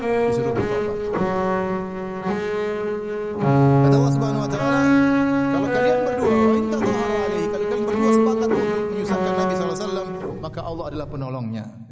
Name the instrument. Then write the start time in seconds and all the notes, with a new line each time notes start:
double bass
0.00 A#3
0.58 G#3
1.16 F#3
2.28 G#3
3.42 C#3
4.55 C#4
5.66 B3
6.25 A3
6.84 G#3
7.94 A3
8.54 G#3
9.09 F#3